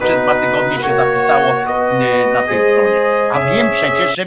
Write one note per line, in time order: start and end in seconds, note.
0.00 0.84 B3
0.00 0.81 D#4
0.00 1.65 F#4
0.00 0.82 B4
0.81 1.66 A#3
0.81 2.47 F#4
0.81 1.66 C#5
1.66 2.49 B3
1.66 2.49 B4
1.66 3.33 D#5
2.47 3.34 G#3
2.47 4.13 G#4
2.47 3.32 C5
3.32 4.15 C#4
3.32 4.15 C#5
3.32 4.15 E5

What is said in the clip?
przez dwa tygodnie się zapisało na tej stronie. A wiem przecież, że